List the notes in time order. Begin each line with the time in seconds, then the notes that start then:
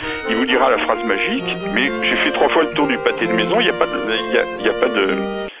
0.00 D#4 A#4 F#5
0.22 C4 A4
0.45 A#3 D4 A#4 F5
0.69 D#4
0.90 F4
1.36 F3 F#4 D#5
1.58 G3 G4
1.80 A3 F4 C5 F5
2.07 D#5
2.28 A#3 D5
2.50 A#4
2.72 D#3 G4 C5
3.20 F3 F4 A4
3.64 A#3 A#4 D5
4.08 A3 C5
4.58 A#3 A#4 D5
4.78 A3
5.02 G3 G4 D#5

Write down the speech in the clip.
il vous dira la phrase magique, mais j'ai fait trois fois le tour du pâté de maison, il n'y a pas de, il y a, pas de,